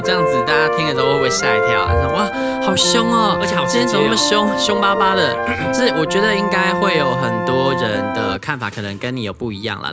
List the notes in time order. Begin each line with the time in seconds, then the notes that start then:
0.00 A3 F4 C5
0.46 A#3 A#4 D5
0.93 A3 G4 E5
1.18 G3
1.38 A3 F4 C5 F5
1.86 A#3 D5 G5
2.30 C4 E4 C5
2.78 F3 F4 A5
3.75 F4
3.96 E4
4.17 D4 D5
4.43 C4
4.66 A#3 A#5
4.93 A3
5.11 A#3
5.36 G5
5.58 C4 E4 C5
6.04 F3 F4 A5
7.91 C4 E4 G5
8.13 A#4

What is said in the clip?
这样子大家听的时候会不会吓一跳啊？说哇，好凶哦，而且好、哦、今天怎么那么凶，凶巴巴的？就是我觉得应该会有很多人的看法可能跟你有不一样了。